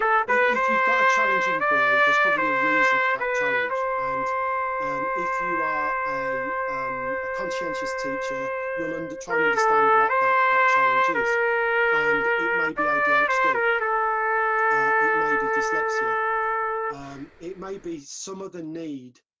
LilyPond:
\new Staff \with { instrumentName = "trumpet" } { \time 4/4 \tempo 4 = 113 a'8 b'8 c''2 d''4~ | d''8 c''4. b'4 c''4~ | c''1~ | c''1~ |
c''4. ais'8 a'4 c''4~ | c''4 ais'2. | d''4 c''8 ais'8 a'2~ | a'1 | }